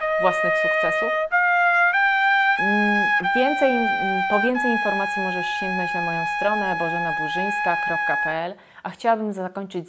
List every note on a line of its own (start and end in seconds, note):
0.00 1.29 D#5
1.30 1.93 F5
1.93 2.57 G5
2.57 3.21 G#5
3.23 4.52 G5
4.53 8.39 G#5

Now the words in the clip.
własnych sukcesów. Mm, więcej, mm, po więcej informacji możesz sięgnąć na moją stronę bożenaburzyńska.pl, a chciałabym zakończyć